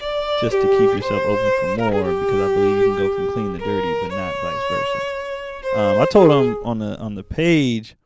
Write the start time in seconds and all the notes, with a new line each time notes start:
0.00 D5
0.51 G4
1.01 C5
1.78 A#4
1.91 G#4
2.03 G4
3.59 A#4
4.09 C#5
5.62 C5
6.13 G#4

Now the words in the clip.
just to keep yourself open for more? Because I believe you can go from clean to dirty, but not vice versa. Um, I told him on the on the page,